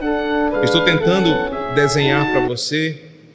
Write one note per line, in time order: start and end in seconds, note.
0.00 0.99 D4
0.00 0.50 D4
0.00 0.50 A4
0.00 0.50 F#5
0.50 0.99 G#3
0.50 0.99 B4
0.50 1.01 F5
0.99 1.24 A3
0.99 1.98 C#4
0.99 1.49 A4
0.99 1.50 F#5
1.26 1.51 B3
1.51 2.01 C#4
1.51 2.00 G#4
1.51 1.98 E5
1.98 2.48 D#4
1.98 2.48 F#4
1.98 2.48 A5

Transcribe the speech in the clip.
Estou tentando desenhar para você